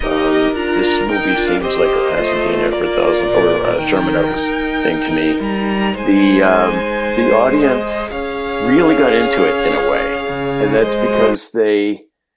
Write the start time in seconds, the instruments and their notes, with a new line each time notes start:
0.00 cello D#4, viola G4, violin A#4 D#5
0.53 cello D4, viola F4, violin A#5
1.08 cello D#4, viola D#4, violin G5
1.34 cello D4, viola F4
1.46 violin F5
1.59 cello C4, viola G4, violin C5 D#5
1.89 cello A#3
2.15 cello A3, viola F4
2.70 cello A#3, violin A#4 D5
3.25 cello A#2
3.77 cello D#3, viola D#4, violin G5
4.33 cello D#4
5.39 cello G3, violin A#5
5.93 cello G#3, violin C5 G#5
7.57 viola G#4, violin D#5
8.10 cello C#4, violin C#5 F5
10.28 cello C#3
10.80 cello G#3, violin C5 D#5
11.10 viola F#4